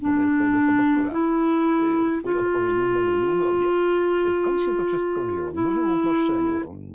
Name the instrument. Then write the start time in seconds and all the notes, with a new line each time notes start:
clarinet
0.00 D4
1.11 E4
2.23 F4
5.53 E4